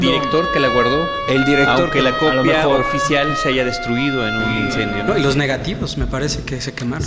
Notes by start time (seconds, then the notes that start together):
0.01 C#5
1.34 F5
1.75 D#5
2.68 C#5
3.10 D#5
3.58 F5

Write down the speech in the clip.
¿El director que la guardó? El director Aunque la copia oficial se haya destruido en un incendio. ¿no? y los negativos me parece que se quemaron.